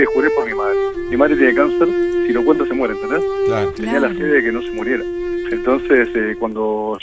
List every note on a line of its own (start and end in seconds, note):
0.00 0.47 A4
0.49 0.94 G4
0.94 2.80 F4
2.80 3.74 G4
3.75 6.52 F4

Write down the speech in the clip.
que juré por mi madre. Mi madre tiene cáncer, si lo cuento se muere, ¿entendés? Claro. Tenía la fe de que no se muriera. Entonces, eh, cuando